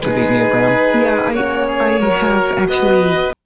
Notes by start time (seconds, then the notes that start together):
0.00 G#3 D#4 G#4 B4
1.33 A#3 C#4 F#4 C#5
1.66 G#4
1.99 F#3 F#4 A#4
2.68 B3 B4 D#5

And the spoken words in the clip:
to the Enneagram? Yeah, I, I have actually